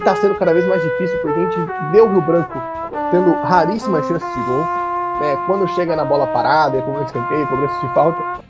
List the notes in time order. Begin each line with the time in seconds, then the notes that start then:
0.00 G#4
0.43 B4
1.26 A4
1.67 F#4
2.50 E4
2.93 D4
3.80 C4
4.20 F4
5.87 D#4
7.13 F4